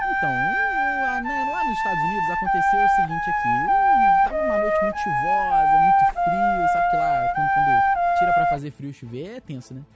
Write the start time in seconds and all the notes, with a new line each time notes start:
0.00 G5
1.23 A5
2.45 G5
3.09 G#5
3.67 G5
4.30 D#5
4.92 G#5
5.50 G5
6.15 F5
7.34 G5
7.95 F5